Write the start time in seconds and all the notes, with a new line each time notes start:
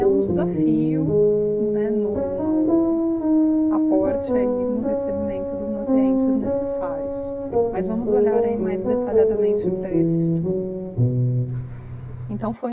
0.00 G3
0.28 F3
0.53 D#3
1.07 G#3
2.15 C#4
2.38 D#4
2.68 E4
3.20 D#4
4.04 C#4
4.27 B3
4.82 C#4
5.86 C4
6.43 C#4
7.52 A#3
7.75 F#3
8.05 G#3
8.31 A#3
8.58 F#3
8.84 B3
9.10 A3
9.33 G#3
9.63 F#3
9.90 E3
10.43 F#3
10.97 B2